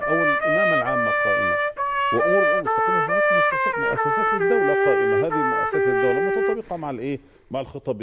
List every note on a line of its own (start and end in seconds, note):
0.00 0.40 D5
0.40 0.84 D#5
0.85 1.73 D5
1.76 2.18 C#5
2.18 2.62 D5
2.65 3.08 A4
3.08 3.51 D5
3.51 3.73 C5
3.73 3.95 A#4
3.96 4.39 A4
4.39 5.27 G4
5.30 5.72 A4
5.72 6.60 G4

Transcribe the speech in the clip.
أو الإمامة العامة قائمة وأمور الأمور مستقيمه هناك مؤسسات للدولة قائمة. هذه المؤسسات للدولة متطابقة مع الإيه؟ مع الخطاب